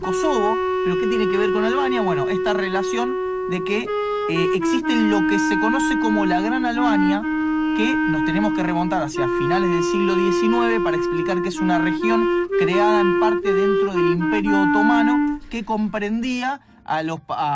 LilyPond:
\new Staff \with { instrumentName = "clarinet" } { \time 4/4 \tempo 4 = 125 fis'1~ | fis'1 | gis'4 fis'8 e'8 dis'2~ | dis'2 d'4 dis'4~ |
dis'2. f'4~ | f'1 | dis'4 f'4 g'8 f'4. | g'4 f'8 dis'8 d'2 | }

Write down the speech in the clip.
Kosovo, pero ¿qué tiene que ver con Albania? Bueno, esta relación de que eh, existe lo que se conoce como la Gran Albania, que nos tenemos que remontar hacia finales del siglo XIX para explicar que es una región creada en parte dentro del Imperio Otomano que comprendía a los